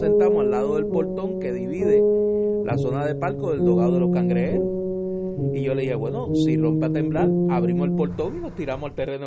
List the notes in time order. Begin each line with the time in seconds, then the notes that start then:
0.00 G#3
0.89 F#3
1.79 G#3
2.70 C#3
3.57 F3
4.51 F#3
5.36 C#3
6.25 D#3
7.17 F3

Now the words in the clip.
sentamos al lado del portón que divide la zona de palco del dogado de los cangrejeros. Y yo le dije, bueno, si rompe a temblar, abrimos el portón y nos tiramos al terreno